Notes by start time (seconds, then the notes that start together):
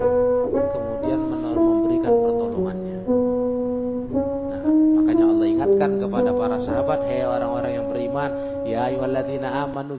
0.00 B3
0.53 C#4
1.03 D#4
1.55 E4
2.05 A#3
2.55 F#3
3.06 B3
4.13 C#4
4.63 D#4
5.12 E4
5.63 G3
6.15 B3
6.67 C#4